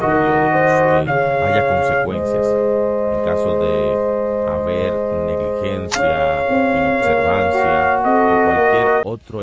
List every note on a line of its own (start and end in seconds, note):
0.00 1.05 D#3
0.00 1.04 F#4
0.00 0.52 A#4
0.00 1.03 D#5
0.52 1.03 C5
1.04 2.09 C#3
1.04 7.51 G#4
1.04 2.10 C#5
1.04 2.10 F5
2.09 5.95 G#3
2.09 5.96 C5
2.09 5.93 D#5
5.93 6.46 C#4
5.93 8.03 C#5
5.93 8.00 F5
6.49 7.01 C4
7.01 8.04 A#3
7.52 9.03 F#4
8.04 8.54 C4
8.04 8.55 A4
8.04 9.03 D#5
8.54 9.03 A#3
8.54 9.03 A#4